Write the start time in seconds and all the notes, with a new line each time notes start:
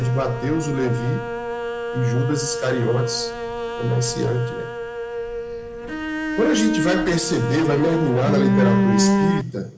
0.00 A#3
5.88 D#4
7.08 A#3
8.24 G3